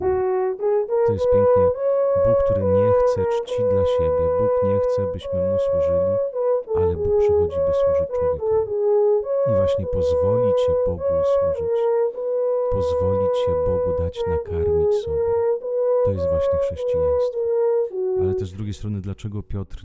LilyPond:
\new Staff \with { instrumentName = "horn" } { \time 4/4 \tempo 4 = 104 fis'4 gis'8 ais'8 b'4 cis''4~ | cis''8 b'4 ais'8 b'2~ | b'4 cis''2 b'8 a'8 | gis'4 cis''4 b'8 a'8 gis'4 |
cis''4 b'2 cis''4 | ais'4 b'2.~ | b'8 ais'8 gis'4 ais'4 b'4 | cis''4 b'4 ais'4 fis'4 | }